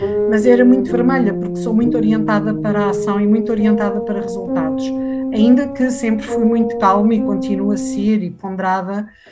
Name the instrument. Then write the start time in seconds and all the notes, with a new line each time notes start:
tuba
0.00 G#3
0.42 G3
0.88 F3
1.82 D#3
2.66 G#3
3.59 A#3
4.47 C4
5.37 C#4
6.27 A#3
7.16 C4